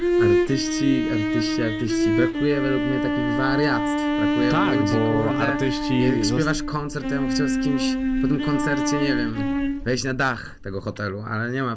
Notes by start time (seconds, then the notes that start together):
0.00 F4
0.48 D#4
1.88 E4
2.33 D4
7.01 C4
8.38 D4
9.34 C#4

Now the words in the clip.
Artyści, artyści, artyści. Brakuje według mnie takich wariactw. Brakuje Tak, ludzi, bo kurde. artyści Jak śpiewasz koncert, to ja bym chciał z kimś po tym koncercie, nie wiem, wejść na dach tego hotelu, ale nie ma.